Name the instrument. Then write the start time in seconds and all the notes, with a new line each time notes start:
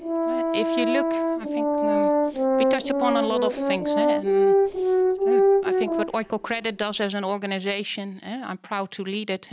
horn
0.00 E4
1.43 D4
2.33 C4
2.83 C#4
3.29 B3
3.54 C#4
3.79 D4
4.23 G4
4.74 F#4
5.17 G4
5.62 F#4
5.86 E4